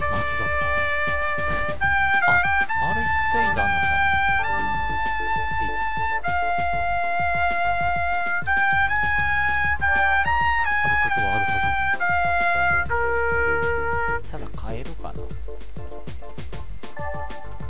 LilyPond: \new Staff \with { instrumentName = "trumpet" } { \time 4/4 \tempo 4 = 135 d''1 | g''4 f''8 g''8 a''2 | g''2 a''2~ | a''2 f''2~ |
f''2. g''4 | gis''2 g''4 ais''4 | gis''4 g''2 f''4~ | f''4 ais'2. | }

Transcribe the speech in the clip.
松田とかはない RX8 あんのかな？8あることはあるはず。ただ買えるかな